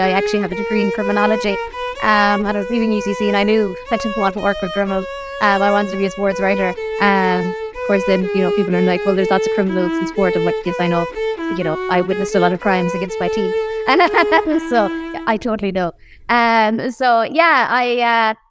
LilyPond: \new Staff \with { instrumentName = "violin" } { \time 4/4 \tempo 4 = 124 gis'4 ais'4 b'4 ais'8 b'8 | cis''4 b'2. | cis''4 dis''4 cis''2~ | cis''4 b'4 a'2 |
b'4 gis'4 a'8 gis'8 a'4 | e'4 a'4 b'4 a'8 e'8 | fis'4 gis'8 a'8 b'4 a'4~ | a'4 gis'4 e'2 | }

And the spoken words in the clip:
I actually have a degree in criminology. Um, and I was leaving UCC and I knew I didn't want to work with criminals. Um, I wanted to be a sports writer. Um, of course, then, you know, people are like, well, there's lots of criminals in sport. I'm like, yes, I know. You know, I witnessed a lot of crimes against my teams. And so I totally know. Um, so yeah, I uh,